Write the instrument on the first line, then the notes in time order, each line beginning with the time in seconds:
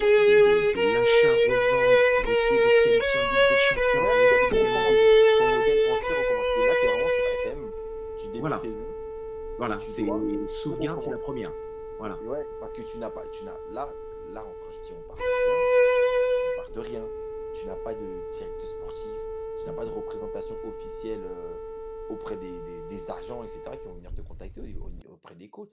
violin
0.00 G#4
0.74 A#4
1.48 B4
2.25 A#4
3.00 C#5
3.76 B4
4.51 A4
6.02 B4
7.49 A4
15.19 B4
16.66 A4